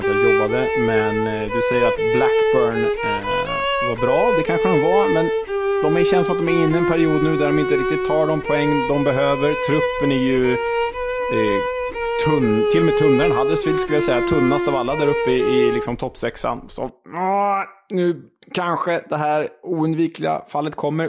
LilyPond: \new Staff \with { instrumentName = "violin" } { \time 4/4 \tempo 4 = 121 g'4 a'2 b'4 | a'4. gis'8 ais'8 b'8 cis''4 | b'4 a'2 g'4~ | g'4 fis'8 f'8 fis'2~ |
fis'4 ais'4 b'2~ | b'4 ais'4 b'2 | ais'4 gis'2~ gis'8 fis'8 | f'2 ais'4 gis'4 | }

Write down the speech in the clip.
att jag jobbade. Men eh, du säger att Blackburn eh, var bra. Det kanske de var, men de känns som att de är inne i en period nu där de inte riktigt tar de poäng de behöver. Truppen är ju eh, tunn, till och med tunnare än Huddersfield skulle jag säga. Tunnast av alla där uppe i, i liksom toppsexan. Så åh, nu kanske det här oundvikliga fallet kommer.